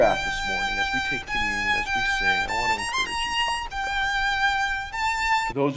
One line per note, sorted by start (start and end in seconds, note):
0.00 1.22 G5
1.27 1.85 G#5
1.85 2.47 G5
2.48 2.78 A5
2.78 2.92 A#5
2.92 3.05 C6
3.05 3.67 A#5
3.70 4.92 G5
4.92 5.52 A5